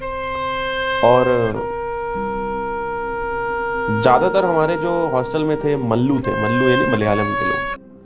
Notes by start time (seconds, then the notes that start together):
0.00 C5
1.54 A#4
6.23 C5
7.00 C#5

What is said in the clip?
और ज़्यादातर हमारे जो हॉस्टल में थे, मल्लू थे। मल्लू यानी मलयालम के लोग।